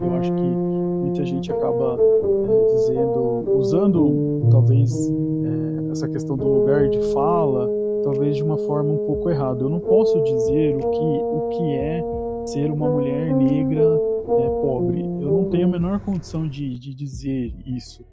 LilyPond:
\new Staff \with { instrumentName = "tuba" } { \time 4/4 \tempo 4 = 122 f2. ais4 | a8 g8 a4 ais4 g4 | d4 ais,4 dis2~ | dis4 gis2.~ |
gis1 | a2 ais2~ | ais2 b4 c'4 | a4 ais4 f4 g8 f8 | }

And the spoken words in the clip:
Eu acho que muita gente acaba é, dizendo, usando talvez é, essa questão do lugar de fala, talvez de uma forma um pouco errada. Eu não posso dizer o que, o que é ser uma mulher negra é, pobre. Eu não tenho a menor condição de, de dizer isso.